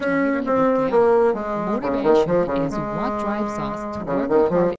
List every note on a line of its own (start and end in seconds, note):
0.00 0.42 C#4
0.46 0.90 C4
0.90 1.33 A#3
1.33 1.79 G#3
1.82 2.03 C#3
2.03 2.25 D#3
2.27 2.46 F3
2.46 2.69 C#3
2.70 4.05 G#3
4.06 4.28 C#3
4.29 4.49 D#3
4.49 4.72 F3